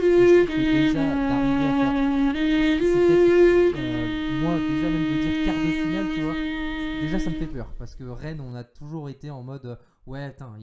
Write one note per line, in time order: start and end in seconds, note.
0.00 0.47 F4
0.47 0.94 D#4
0.95 2.34 C#4
2.34 2.79 D#4
2.79 3.73 F4
3.75 7.50 D#4